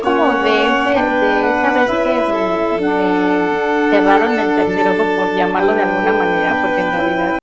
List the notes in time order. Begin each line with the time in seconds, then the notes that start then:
0.00 A#3 C#4 C#5 F#5
0.92 B3 D4 B4 G5
1.42 F#5
1.85 C#4 E4 E5
2.32 A4
2.77 D4 F#5
4.66 F#3 A5
5.56 G3 B4 G5
6.01 A3
6.48 B3
6.94 C#4 E4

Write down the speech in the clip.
como de ese, de esa vez que mm, me cerraron el tercer ojo, por llamarlo de alguna manera, porque en realidad